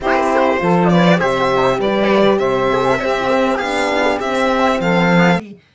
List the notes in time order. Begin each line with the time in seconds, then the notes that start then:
0.00 C4 E4 G4 C5
0.57 F3 F4 A4
0.89 B4 D5
1.18 C3 G4 C5 E5
1.79 G3 B4 D5
2.38 C3 C5 E5
2.98 C4 G4
3.58 B3 D4 F5
4.19 C4 E5
4.80 F3 A4 F5